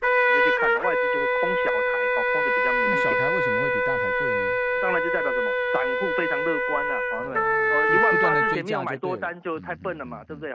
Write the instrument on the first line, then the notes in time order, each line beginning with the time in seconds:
trumpet
0.02 B4
0.58 A#4
0.83 B4
7.34 A4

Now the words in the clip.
你就去看啊，外资就会空小台，哦，空的比较明显。那小台为什么会比大台贵呢？当然就代表什么？散户非常乐观啊，好，对，哦，一万八之前没有买多单就太笨了嘛，对不对？